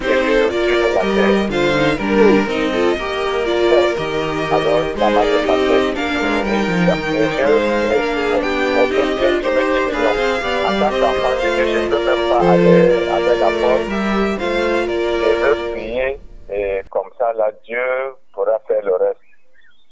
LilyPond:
<<
  \new Staff \with { instrumentName = "violin" } { \time 4/4 \tempo 4 = 121 c''4 d''4 dis''4 f''4 | ais'4 dis''2 d''4 | dis''2 c''8 d''8 dis''4 | f''4 g''2 f''4~ |
f''4 g''4 dis''4 c''4 | f''2 dis''4 f''8 dis''8 | d''4 c''4 d''2 | e''4 f''4 d''2 | }
  \new Staff \with { instrumentName = "violin" } { \time 4/4 g'8 a'8 ais'2 c''4 | ais'4. a'8 ais'2~ | ais'2 gis'4 g'4 | ais'2~ ais'8 c''16 d''16 c''4 |
ais'8 gis'8 g'2 c''4 | b'8 c''8 d''4 c''2 | ais'4 a'4 ais'2~ | ais'4 c''4 ais'2 | }
  \new Staff \with { instrumentName = "viola" } { \time 4/4 dis'4 f'4 g'4 f'8 dis'8 | d'4 dis'8 f'8 g'4 f'4 | g'2 dis'2 | d'4 dis'2. |
d'2 dis'8 f'8 g'4 | gis'4 g'2 f'4~ | f'1 | g'4 f'2. | }
  \new Staff \with { instrumentName = "cello" } { \time 4/4 c'4 ais4 g4 d4 | g4 c'4 ais2 | dis2 gis8 ais8 c'4 | ais8 gis8 g8 f8 dis4 gis4 |
ais4 b4 c'8 d'8 dis'4 | d'8 c'8 b8 g8 c'8 ais8 a4 | ais4 f4 ais4 a4 | g4 a4 ais2 | }
>>